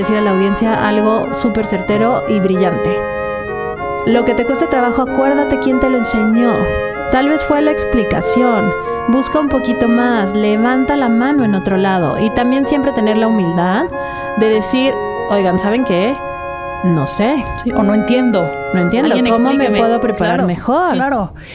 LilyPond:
<<
  \new Staff \with { instrumentName = "trumpet" } { \time 4/4 \tempo 4 = 95 cis''4 gis''4 f''2 | dis''2 f''2 | fis''4 f''4 dis''4 f''4 | dis''4 f''4 cis''4 dis''4 |
f''2 gis''2 | ais''2 gis''4 ais''4~ | ais''4 gis''2. | fis''4 f''4 dis''2 | }
  \new Staff \with { instrumentName = "horn" } { \time 4/4 gis'2. cis''4 | c''4. ais'8 gis'4 ais'4 | gis'4. ais'8 c''4 cis''4 | c''2 ais'4 gis'4~ |
gis'2. cis''4~ | cis''1~ | cis''1 | dis''4 cis''2 c''4 | }
  \new Staff \with { instrumentName = "trombone" } { \time 4/4 f'4 dis'4 cis'8 dis'8 f'8 g'8 | gis'4. fis'8 f'8 dis'8 cis'4 | dis'4 f'8 fis'8 gis'2~ | gis'4 f'2 dis'4 |
cis'2~ cis'8 dis'8 f'4 | fis'2 f'4 fis'4~ | fis'4 f'2. | gis'2 ais'4 gis'8 fis'8 | }
  \new Staff \with { instrumentName = "tuba" } { \time 4/4 cis'4 c'4 cis'4 cis4 | gis2 cis'8 c'8 ais4 | c'4 cis'4 gis4 cis'4 | gis4 a4 ais4 c'4 |
cis'2 cis4 cis'8 b8 | ais8 gis8 fis4 cis'4 fis8 gis8 | ais8 fis8 cis'2. | c'4 cis'4 fis4 gis4 | }
>>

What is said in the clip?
decir a la audiencia algo súper certero y brillante. Lo que te cueste trabajo, acuérdate quién te lo enseñó. Tal vez fue la explicación. Busca un poquito más, levanta la mano en otro lado y también siempre tener la humildad de decir, oigan, ¿saben qué? No sé. Sí, o no entiendo. No entiendo. ¿Cómo me puedo preparar mejor? Claro.